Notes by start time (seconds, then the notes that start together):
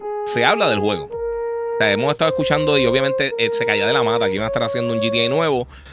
0.00 G#4
1.10 A#4
2.20 C5
3.27 A#4
4.36 C#5